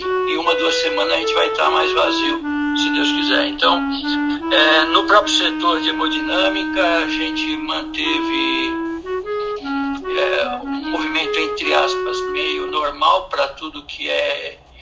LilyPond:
\new Staff \with { instrumentName = "clarinet" } { \time 4/4 \tempo 4 = 150 fis'4 b'2 a'4 | fis'4 e'4 d'2~ | d'4 cis'4 d'4 e'4~ | e'4 dis'2.~ |
dis'1 | e'2~ e'8 fis'8 gis'4 | cis'4 fis'4 b8 cis'8 dis'4 | gis'4 fis'2. | }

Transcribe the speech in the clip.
em uma, duas semanas a gente vai estar mais vazio, se Deus quiser. Então, é, no próprio setor de hemodinâmica, a gente manteve é, movimento, entre aspas, meio normal para tudo que é